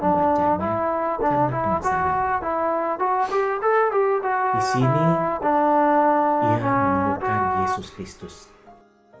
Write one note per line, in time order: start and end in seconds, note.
0.00 0.59 D4
0.59 1.19 E4
1.21 1.51 D4
1.51 1.81 E4
1.83 2.41 F#4
2.41 2.99 E4
2.99 3.29 F#4
3.30 3.60 G4
3.62 3.91 A4
3.91 4.21 G4
4.22 4.81 F#4
4.81 5.41 E4
5.42 6.60 D4
6.60 7.20 C#4
7.20 7.80 F#4